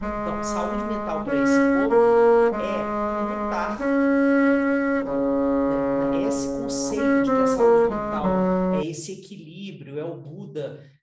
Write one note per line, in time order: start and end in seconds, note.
0.01 1.25 G#3
1.25 1.89 C#4
1.89 2.51 A#3
2.51 3.77 G#3
3.78 5.04 C#4
5.05 6.94 C#3
6.95 7.25 C#4
7.25 7.57 C4
7.57 7.89 A#3
7.89 8.20 G#3
8.22 8.83 F#3